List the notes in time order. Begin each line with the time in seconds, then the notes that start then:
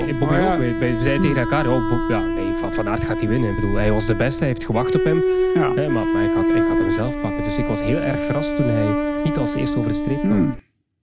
0.00 E4
4.73 F#4
5.87 E4
7.03 D4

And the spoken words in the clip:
Oh, Bob ja. ook, we, we zeiden tegen elkaar, oh, ja, nee, van, van Aert gaat hij winnen. Ik bedoel, hij was de beste, hij heeft gewacht op hem. Ja. Hè, maar, maar hij, gaat, hij gaat hem zelf pakken. Dus ik was heel erg verrast toen hij niet als eerste over de streep kwam. Hmm.